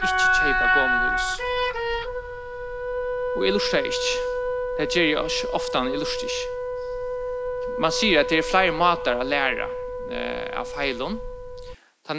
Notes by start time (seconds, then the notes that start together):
0.00 F#4
1.39 B4
1.73 A#4
2.05 B4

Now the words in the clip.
inte köpa gamla hus. Och jag lustar inte. Det gör jag ofta jag lustar inte. Man säger att det är flera matar att lära eh, av fejlon. Den